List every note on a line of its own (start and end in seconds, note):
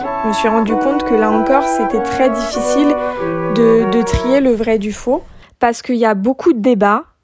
0.00 0.62 C#4
0.00 0.66 E4
0.00 0.65 C#5
0.00 0.65 A5
0.67 1.29 D#4
0.67 1.28 F#4
0.67 1.88 B4
0.67 1.30 F#5
1.28 1.90 E4
1.28 1.91 E4
1.28 1.92 G5
1.88 2.54 A#3
1.88 2.53 C#4
1.88 2.51 C#5
1.88 2.24 F#5
2.24 2.51 E5
2.51 3.18 B3
2.51 3.15 F#4
2.51 3.80 B4
2.51 3.14 D5
3.16 3.79 E3
3.16 3.78 G4
3.16 4.43 C#5
3.78 4.42 F#3
3.78 4.08 F#4
3.78 4.42 A#4
4.08 4.40 E4